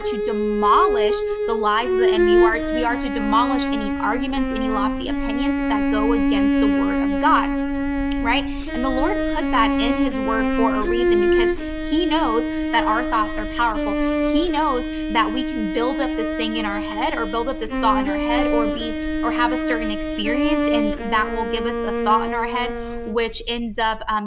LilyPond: \new Staff \with { instrumentName = "viola" } { \time 4/4 \tempo 4 = 83 gis'2~ gis'8 fis'8 f'8 dis'8 | cis'2 c'4 cis'4~ | cis'1 | dis'4 cis'4 c'4 f'4 |
dis'2. d'4 | dis'1~ | dis'8 c'8 d'4 dis'2 | d'4 ais2. | }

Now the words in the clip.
to demolish the lies of the enemy. We are, to, we are to demolish any arguments, any lofty opinions that go against the word of God right? And the Lord put that in his word for a reason because he knows that our thoughts are powerful. He knows that we can build up this thing in our head or build up this thought in our head or be or have a certain experience and that will give us a thought in our head which ends up um,